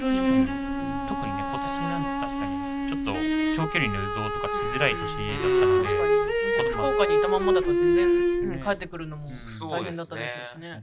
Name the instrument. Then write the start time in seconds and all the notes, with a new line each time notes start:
viola
0.00 C4
0.46 C#4
3.14 D#4
3.58 G#4
5.40 F#4
5.84 G#4
6.29 A#4
6.73 G#4
7.40 F#4
7.64 F4